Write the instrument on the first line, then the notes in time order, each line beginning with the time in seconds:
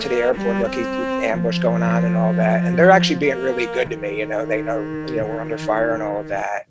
cello
0.00 A#3
0.36 G3
0.65 C4
1.32 F3
3.22 A#3
3.86 D#3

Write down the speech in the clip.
to the airport, look, he's ambush going on and all that, and they're actually being really good to me. You know, they know you know we're under fire and all of that,